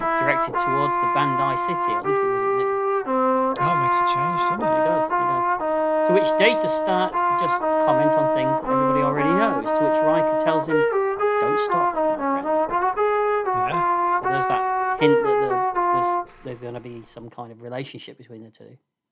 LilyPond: \new Staff \with { instrumentName = "trombone" } { \time 4/4 \tempo 4 = 118 e'4 f'2. | g'2 c'4 f'4~ | f'4 dis'4 f'4 dis'4~ | dis'2 f'4 dis'4~ |
dis'4 c'4 cis'4 dis'4~ | dis'4 ais'8 g'8 gis'4 f'8 dis'8 | cis'8 dis'8 f'16 fis'16 gis'4 fis'8 f'4 | fis'4. ais'8 gis'8 fis'8 f'4 | }